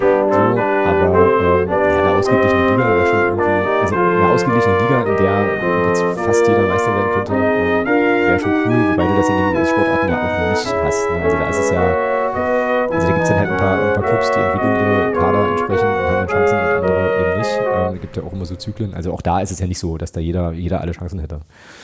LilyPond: <<
  \new Staff \with { instrumentName = "trumpet" } { \time 4/4 \tempo 4 = 107 g'8 a'8 b'4 c''4 d''4 | dis''4 f''4 d''4 c''4 | d''4 dis''2 d''4~ | d''4 dis''4 f''4 fis''8 gis''8 |
ais''4 gis''4 fis''4 e''4~ | e''2 dis''4 gis''4 | fis''4 e''4 dis''4 cis''4 | fis''4 f''4 dis''2 | }
  \new Staff \with { instrumentName = "horn" } { \time 4/4 d'4 g'4. fis'8 g'4~ | g'4 f'4. g'8 a'4 | ais'2 a'4 f'4 | ais'4 gis'4 f'4 dis'4 |
b'2~ b'8 a'8 gis'4 | a'8 b'8 cis''4 b'2 | ais'8 c''8 cis''4 gis'2 | ais'8 c''8 cis''2 c''4 | }
  \new Staff \with { instrumentName = "trombone" } { \time 4/4 b8 c'8 d'4 c'4 d'4 | c'2 d'8 dis'8 f'4~ | f'4 g'4 c'4 ais4 | f'4 dis'4 ais'4 g'4 |
fis'4 e'4 dis'4 e'4 | cis'4 fis'2 e'8 dis'8 | cis'4 fis'2 f'4 | fis'4 gis'4 ais'4 gis'8 fis'8 | }
  \new Staff \with { instrumentName = "tuba" } { \time 4/4 g2 a4 b4 | c'4 a4 ais4 f4 | ais4 g4 f4 ais4~ | ais4 c'4 d'4 dis'4~ |
dis'4 e'4 b4 cis'4 | a8 gis8 ais4 b4 e4 | fis8 gis8 ais4 c'4 b4 | ais4 gis4 fis4 gis4 | }
>>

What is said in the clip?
So, aber ähm, ja, eine ausgeglichene Liga wäre schon irgendwie, also eine ausgeglichene Liga, in der im Prinzip fast jeder Meister werden könnte, ähm, wäre schon cool, wobei du das in den US-Sportarten ja auch nicht hast. Ne? Also da ist es ja, also da gibt's dann halt ein paar, ein paar Clubs, die entwickeln ihre Kader entsprechend und haben dann Chancen und andere eben nicht. Ähm, da gibt ja auch immer so Zyklen. Also auch da ist es ja nicht so, dass da jeder, jeder alle Chancen hätte.